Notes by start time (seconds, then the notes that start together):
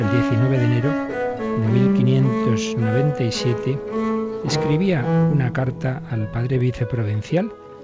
0.00 C#4
0.54 D4
0.81 C#4
1.12 B3
1.38 A3
1.68 G3
2.24 A3
2.80 B3
3.35 G#3
3.90 A3
4.51 D#3
5.02 E3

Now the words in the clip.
el 19 de enero de 1597, escribía una carta al padre viceprovincial